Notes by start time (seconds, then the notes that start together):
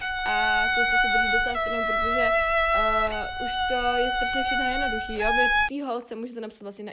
0.00 F#5
1.54 E5
3.11 F#5
5.19 G#5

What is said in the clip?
a kluci se drží docela stranou, protože uh, už to je strašně všechno jednoduchý, jo, vy tý holce můžete napsat vlastně na